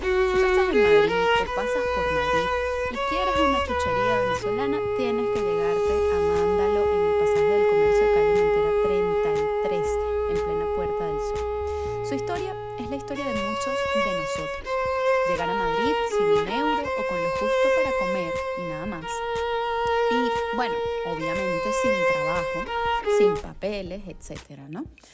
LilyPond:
\new Staff \with { instrumentName = "violin" } { \time 4/4 \tempo 4 = 82 fis'4 gis'8 ais'8 b'2 | cis''4 b'4 gis'2~ | gis'1~ | gis'1~ |
gis'2 cis''2 | c''4 ais'4 gis'8 ais'8 c''4~ | c''2 ais'2~ | ais'4 c''2 ais'8 gis'8 | }